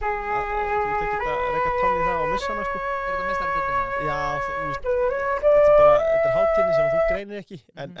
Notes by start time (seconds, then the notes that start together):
0.01 G#4
1.19 B4
2.39 C#5
4.84 B4
5.09 C#5
5.41 D5
5.98 E5